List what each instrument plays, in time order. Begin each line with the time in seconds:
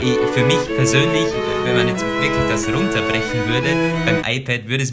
0.00 cello B3, viola D4, violin F#4 A4
0.32 violin G#4 B4
0.66 cello A3, viola E4, violin A4 C#5
1.30 cello G#3, viola F#4, violin D#5
1.65 cello F#3
1.94 cello G#3, viola E4, violin B4 E5
2.61 cello A3, violin C#5 F#5
3.25 cello B3, viola D#4, violin B4
3.61 cello E3, viola E4, violin G#5
3.92 viola D#4, violin F#5